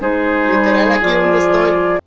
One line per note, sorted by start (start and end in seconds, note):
0.00 0.50 G#3
0.00 1.00 D#4
0.00 1.99 G#4
0.00 1.01 C5
0.50 1.00 G3
1.00 1.99 F3
1.00 1.99 F4
1.00 1.99 D5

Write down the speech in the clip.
literal, aquí donde estoy,